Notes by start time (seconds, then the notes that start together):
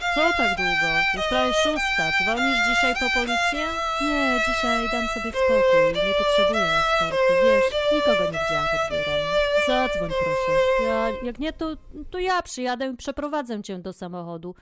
0.00 F5
0.56 G5
1.16 D#5
1.75 G5
2.36 F5
2.95 G5
3.27 F5
3.54 E5
5.33 C5
5.94 D5
6.53 E5
7.11 C5
7.71 D5
8.33 E5
8.90 D5
10.09 C5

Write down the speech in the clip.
Co tak długo? Jest prawie szósta. Dzwonisz dzisiaj po policję? Nie, dzisiaj dam sobie spokój. Nie potrzebuję eskorty. Wiesz, nikogo nie widziałam pod biurem. Zadzwoń proszę. Ja, jak nie, to, to ja przyjadę i przeprowadzę cię do samochodu.